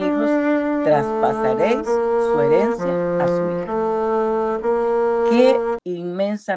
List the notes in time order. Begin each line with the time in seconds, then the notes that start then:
0.00 D4
0.91 A3
1.85 A#3
2.77 F3
3.66 A3
4.62 A#3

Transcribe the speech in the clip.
hijos, traspasaréis su herencia a su hija. Qué inmensa